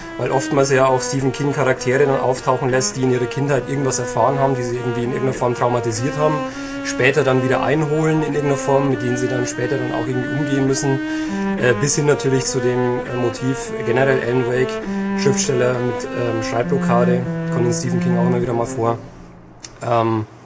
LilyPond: \new Staff \with { instrumentName = "cello" } { \time 4/4 \tempo 4 = 101 e'8 dis'8 cis'8 b8 ais4 b4 | ais8 gis8 ais4 b2 | ais8 gis8 ais4 c'4 cis'4 | c'4 ais4 c'4 d'4 |
dis'4 d'4 dis'4 g8 gis8 | ais4 b4 c'8 ais8 a4 | ais8 a8 g4 a8 b8 c'4 | f4 e4 f4 c4 | }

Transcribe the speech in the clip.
weil oftmals ja auch Stephen King Charaktere dann auftauchen lässt, die in ihrer Kindheit irgendwas erfahren haben, die sie irgendwie in irgendeiner Form traumatisiert haben, später dann wieder einholen in irgendeiner Form, mit denen sie dann später dann auch irgendwie umgehen müssen, äh, bis hin natürlich zu dem äh, Motiv generell Alan Wake, Schriftsteller mit ähm, Schreibblockade, kommt in Stephen King auch immer wieder mal vor. Ähm,